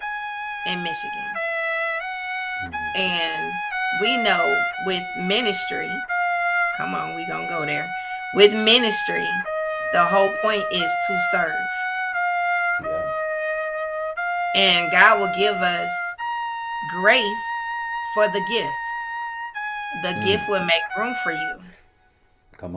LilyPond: \new Staff \with { instrumentName = "trumpet" } { \time 4/4 \tempo 4 = 89 gis''2 e''4 fis''4 | gis''4. fis''8 f''4 fis''4~ | fis''4 f''4 fis''2~ | fis''4 gis''4 dis''2 |
f''4 fis''4 f''4 dis''4~ | dis''4 f''2. | ais''1~ | ais''4 gis''2 fis''4 | }